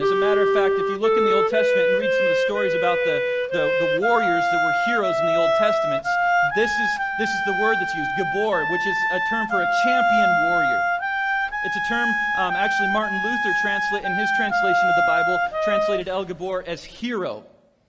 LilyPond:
\new Staff \with { instrumentName = "clarinet" } { \time 4/4 \tempo 4 = 120 g'2 a'4 b'4 | c''4 b'2 c''4 | f''2 e''2 | f''4 gis''4 g''2~ |
g''4 a''2 f''4~ | f''2 g''4 gis''4~ | gis''4 g''4 gis''2 | g''4 f''2 dis''4 | }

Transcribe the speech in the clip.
As a matter of fact, if you look in the Old Testament and read some of the stories about the, the, the warriors that were heroes in the Old Testaments, this is, this is the word that's used, Gibor, which is a term for a champion warrior. It's a term, um, actually, Martin Luther translate, in his translation of the Bible, translated El Gibor as hero.